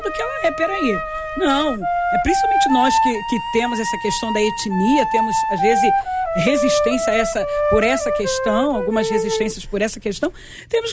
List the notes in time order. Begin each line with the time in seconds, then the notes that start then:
0.00 D#5
1.80 F5
2.26 G5
2.67 A5
3.12 A#5
4.69 A5
5.57 G5
6.03 F#5
6.25 E5
6.46 D5
6.90 E5
7.37 D5
7.80 E5
7.99 D5
8.23 C5
8.72 B4
8.90 A4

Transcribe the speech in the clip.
do que ela é. Peraí, não. É principalmente nós que, que temos essa questão da etnia, temos às vezes resistência essa por essa questão, algumas resistências por essa questão, temos